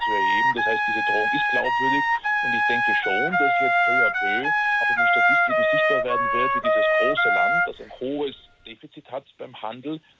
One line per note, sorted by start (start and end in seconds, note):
0.00 0.55 A#5
0.56 1.64 G#5
1.64 2.19 A#5
2.23 3.02 G#5
3.02 3.30 F#5
3.32 4.13 F5
4.13 4.41 F#5
4.43 4.97 G#5
4.97 5.49 F5
5.49 6.04 D#5
6.07 6.62 C#5
6.63 7.16 D#5
7.16 7.71 F5